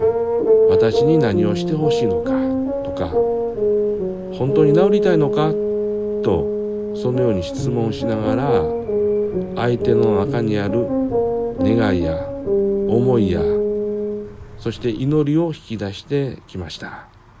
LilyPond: \new Staff \with { instrumentName = "tuba" } { \time 4/4 \tempo 4 = 135 ais4 a4 ais4 f4 | ais4 c'4 cis'4 ais4 | gis4 fis4 gis2~ | gis1 |
cis'4 cis4 cis'8 c'8 ais4 | gis4 fis4 gis4 cis4 | cis'8 c'8 ais4 c'4 cis'4 | g2 gis2 | }